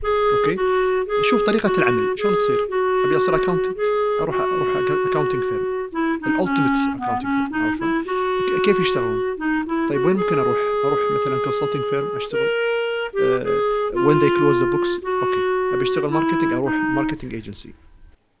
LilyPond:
\new Staff \with { instrumentName = "clarinet" } { \time 4/4 \tempo 4 = 112 gis'4 fis'4 gis'4 fis'4 | gis'4 fis'2 gis'4 | fis'2. e'8 dis'8 | cis'4 b8 cis'8 dis'8 e'8 fis'4~ |
fis'4. dis'8 e'8 fis'8 gis'4~ | gis'2. ais'4~ | ais'8 g'8 gis'4 f'2 | fis'2 e'4 dis'4 | }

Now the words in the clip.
okay؟ شوف طريقة العمل. شلون تصير؟ أبي أصير accountant أروح أروح accounting firm ال ultimate accounting firm عرفت شلون؟ كيف يشتغلون؟ طيب وين ممكن أروح؟ أروح مثلا consulting firm أشتغل when they close the books okay أبي أشتغل marketing أروح marketing agency